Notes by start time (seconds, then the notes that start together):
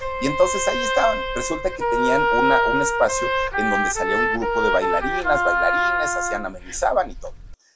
0.00 C5
1.79 A#4
3.07 C5
3.51 G4
3.94 A4
4.41 A#4
4.80 A4
5.00 G4
5.23 F4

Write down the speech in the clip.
Y entonces ahí estaban. Resulta que tenían una, un espacio en donde salía un grupo de bailarinas, bailarines, hacían, amenizaban y todo.